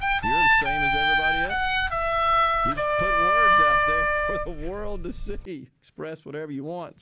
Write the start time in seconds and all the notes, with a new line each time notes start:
0.00 G5
0.22 A5
0.65 G5
1.49 F#5
1.90 E5
2.76 D5